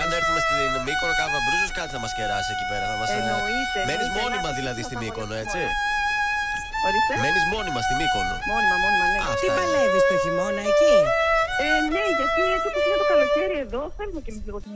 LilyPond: \new Staff \with { instrumentName = "violin" } { \time 4/4 \tempo 4 = 141 e''2 fis''4 gis''4 | fis''1~ | fis''1~ | fis''8. gis''2. a''16~ |
a''8. gis''4 fis''2 gis''16~ | gis''4.~ gis''16 cis''2~ cis''16~ | cis''4 d''4 e''4 fis''4 | e''2 d''2 | }